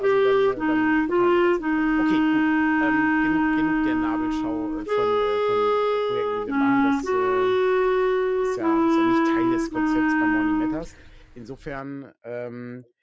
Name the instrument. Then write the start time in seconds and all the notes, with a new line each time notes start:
clarinet
0.00 G4
0.56 D#4
1.07 F4
1.59 D#4
4.86 G#4
6.47 C#4
7.02 F#4
8.59 E4
9.71 D#4